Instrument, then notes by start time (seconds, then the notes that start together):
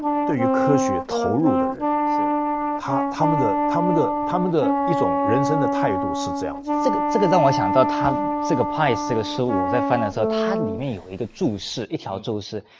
saxophone
0.00 D4
0.34 C4
1.05 A#3
1.40 C4
1.76 D4
2.81 C#4
3.15 D4
4.54 C#4
6.62 D4
9.42 C#4
10.12 A3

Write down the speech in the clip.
对于科学投入的人是。他他们的他们的他们的一种人生的态度是这样子。这个这个让我想到他这个 Pies 这个书，我在翻的时候，它里面有一个注释，一条注释，